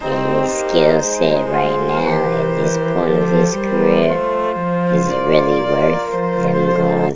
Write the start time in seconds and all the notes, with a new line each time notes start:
0.00 C4 D#4 G4 C5
0.51 A#3
0.99 G#3 G#4
1.51 F4
2.03 E3 G4 A#4
3.05 F3 A4
3.53 G3 A#4
4.05 A3 F4 C5
4.56 F3
5.08 A#3 D5
5.57 A#4
6.10 F3 C5
6.61 A4
6.88 D#4